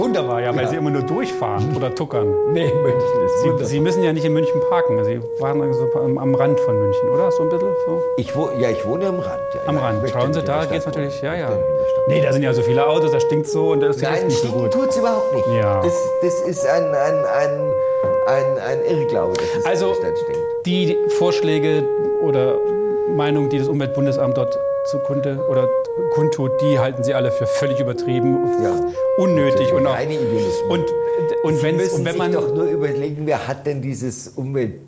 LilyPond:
\new Staff \with { instrumentName = "horn" } { \time 4/4 \tempo 4 = 58 fis'2 gis'8 b'4 ais'8 | b'4 ais'4 b'2 | cis''2. c''4 | ais'4 gis'8 ais'8 c''2 |
cis''4 c''4 ais'2 | gis'2. cis''4~ | cis''8 c''8 ais'8 c''8 cis''4 f'4 | c''4 ais'2 gis'4 | }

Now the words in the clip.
Wunderbar, ja, weil Ja. sie immer nur durchfahren oder tuckern. Nee, München ist Sie, wunderbar. sie müssen ja nicht in München parken. Sie waren also am, am Rand von München, oder? So ein bisschen so? ich wo, ja, ich wohne am Rand. Ja, Am ja, Rand. Schauen Sie, in da geht es natürlich, ja, ja. in. Nee, da sind ja so viele Autos, da stinkt so und da ist die Nein, nicht so stinken gut. tut es überhaupt nicht. Ja. Das, das ist ein, ein, ein, ein, ein Irrglaube, dass es in Also die Vorschläge oder Meinungen, die das Umweltbundesamt dort zukunde oder kundtut, die halten Sie alle für völlig übertrieben, Ja, unnötig und auch Ideologie. und und Sie müssen und wenn sich man doch nur überlegen, wer hat denn dieses Umwelt,